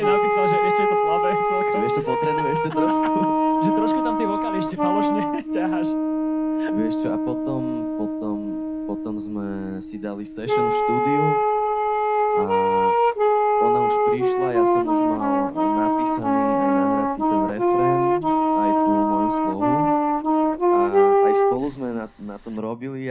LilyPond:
\new Staff \with { instrumentName = "saxophone" } { \time 4/4 \tempo 4 = 89 gis'2. ais'4 | dis'2. d'4 | dis'1~ | dis'2.~ dis'8 gis'8~ |
gis'2~ gis'8 ais'4 gis'8~ | gis'4 fis'8 f'8 dis'8 cis'8 dis'4 | cis'4. dis'8 f'4 dis'4~ | dis'4 d'4 dis'8 f'8 g'4 | }